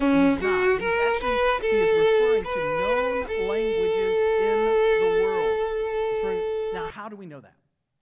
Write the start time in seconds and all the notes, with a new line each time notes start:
0.00 C#4
0.41 F#4
0.79 A#4
1.20 B4
1.61 A4
2.44 B4
3.27 A4